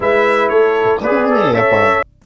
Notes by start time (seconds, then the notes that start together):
0.00 G#3 E4 B4 E5
0.48 A3 A4 C#5
1.01 B3 G#4 B4 D5
1.30 A4
1.52 C#4 A4 C#5 E5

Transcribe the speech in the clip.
岡田はね、やっぱ、